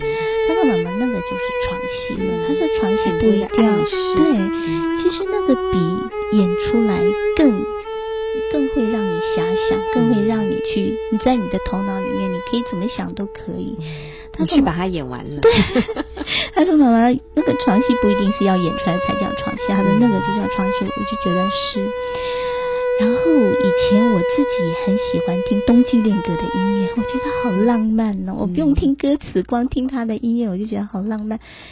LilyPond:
\new Staff \with { instrumentName = "violin" } { \time 4/4 \tempo 4 = 69 a'4 b'4. a'4. | gis'8 fis'8 e'4 fis'4 gis'4~ | gis'4 a'2.~ | a'4 b'2 a'4~ |
a'1 | b'4 cis''4. b'8 ais'8 b'8 | cis''4 b'2.~ | b'2 ais'4 b'4 | }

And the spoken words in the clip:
嗯、他说：“妈妈，那个就是床戏了。嗯”他说：“床戏不一定要对，嗯、其实那个比演出来更。”更会让你遐想，更会让你去，你在你的头脑里面，你可以怎么想都可以。他去把它演完了。对，他说：“妈妈，那个床戏不一定是要演出来才叫床戏。”他说：“那个就叫床戏。”我就觉得是。然后以前我自己也很喜欢听冬季恋歌的音乐，我觉得好浪漫哦。我不用听歌词，光听他的音乐，我就觉得好浪漫。